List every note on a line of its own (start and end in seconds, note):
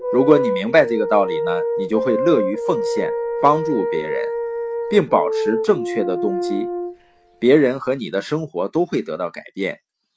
0.00 0.63 B4
0.65 1.91 A#4
1.91 2.53 C5
2.53 5.06 A#4
5.07 5.69 A4
5.69 6.95 F4